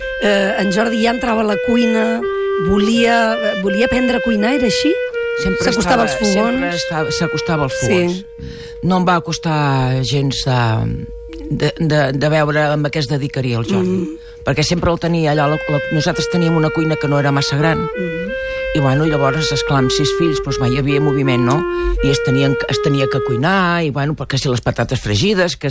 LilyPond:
\new Staff \with { instrumentName = "clarinet" } { \time 4/4 \tempo 4 = 82 c''2 b'4 g'4 | c''8 d''8 c''4 b'4 ais'4 | c''4. ais'4 c''8 ais'4~ | ais'1~ |
ais'1~ | ais'4 c''4 ais'2 | a'8 b'8 c''4 ais'4 g'4 | gis'8 g'8 f'4 ais'4 gis'4 | }